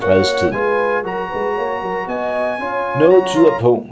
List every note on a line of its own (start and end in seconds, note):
0.00 0.52 A#3
0.00 0.52 F#4
0.00 0.52 C#5
0.00 0.51 F#5
0.51 1.03 G#3
0.51 1.04 F4
0.51 1.02 B4
0.51 1.03 G#5
1.02 1.29 F#3
1.02 2.59 F#4
1.02 1.28 A#4
1.02 2.08 A#5
1.29 1.57 G#3
1.29 1.54 B4
1.54 1.81 A#3
1.54 1.80 C#5
1.80 2.07 F#3
1.80 2.06 A#4
2.07 2.58 B3
2.07 2.59 D#5
2.07 3.10 G#5
2.59 3.10 C#4
2.59 3.11 F4
2.59 3.61 C#5
3.10 3.61 F#3
3.10 3.35 F#4
3.10 3.61 A#5
3.35 3.61 F4